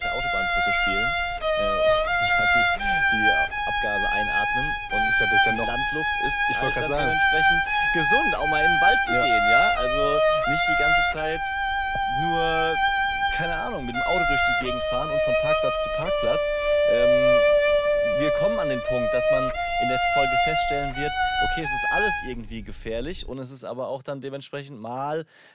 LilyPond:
\new Staff \with { instrumentName = "violin" } { \time 4/4 \tempo 4 = 86 f''2 dis''4 f''4 | g''4 gis''2 g''4 | gis''2 g''4 gis''4 | g''4 f''4 dis''4 f''4 |
g''1 | f''4 dis''2 d''4~ | d''2. dis''4 | f''2 fis''4 gis''4 | }